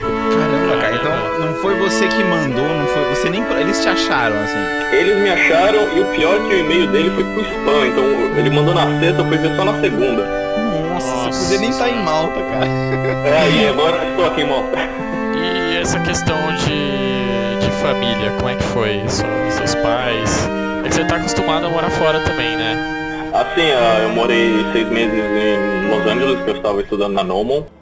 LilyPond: <<
  \new Staff \with { instrumentName = "violin" } { \time 4/4 \tempo 4 = 72 a'4 b'4 cis''4 d''4 | e''4 fis''2. | e''2 fis''2 | d''4 e''2.~ |
e''2~ e''8 f''8 g''4 | d''2. c''8 d''8 | dis''4 f''4 g''2 | dis''2 c''4 cis''4 | }
  \new Staff \with { instrumentName = "oboe" } { \time 4/4 e'2 a'4 b'4 | a'2. b'4~ | b'4 a'2. | g'1~ |
g'2 a'4 g'8 a'8 | b'2. g'4 | c''8 ais'8 gis'8 ais'2~ ais'8 | g'8 gis'8 ais'4 gis'2 | }
  \new Staff \with { instrumentName = "cello" } { \time 4/4 cis'4 e'2 fis'4 | e'4 d'2.~ | d'4 cis'4 d'2~ | d'4 c'2.~ |
c'1 | g'2. dis'8 d'8 | c'16 d'16 dis'4 d'8 dis'2 | ais4 dis'2 cis'4 | }
  \new Staff \with { instrumentName = "double bass" } { \time 4/4 a4 gis4 a4 b4 | cis'4 d'4. cis'8 b8 a8 | g4 a4 d2 | b4 c'2 c4 |
c'4 b4 a4 e8 f8 | g2. c'8 ais8 | gis8 g8 f8 ais8 dis2~ | dis8 f8 g4 gis4 f4 | }
>>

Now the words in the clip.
Caramba, cara. Caramba. Então não foi você que mandou, não foi. Você nem. Eles te acharam, assim. Eles me acharam e o pior é que o e-mail dele foi pro spam. Então ele mandou na sexta, eu fui ver só na segunda. Nossa, Nossa você podia nem estar em Senhora. Malta, cara. É, e agora estou aqui em Malta. E essa questão de, de família, como é que foi? Só- seus pais? É que você tá acostumado a morar fora também, né? Assim, ah, eu morei seis meses em Los Angeles, que eu estava estudando na Nomon.